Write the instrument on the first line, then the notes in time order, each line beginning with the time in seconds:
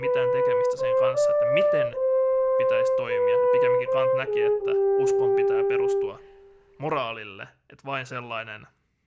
horn
0.00 B4
0.77 C5
1.14 D5
1.93 C5
3.07 B4
3.84 C5
4.23 G#4
4.59 G4